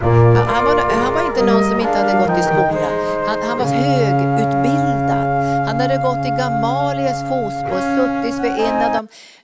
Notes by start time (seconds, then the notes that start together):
0.01 A#2 A#3 F4 D5
0.44 A#3 F4 A#4
0.92 G#3
1.34 G3 A#3 D#5
1.81 G#3 D4 F5
2.01 G3
2.25 F3 D#4 G5
2.50 D#3
2.69 G#3 G#4 C5
3.61 C#3 C#4 F5
7.69 C#4
8.36 F#5
8.56 C4 D#4 G#5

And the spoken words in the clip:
Han, han, var, han var inte någon som inte hade gått i skola. Han, han var högutbildad. Han hade gått i Gamaliels fotspår, suttit vid en av de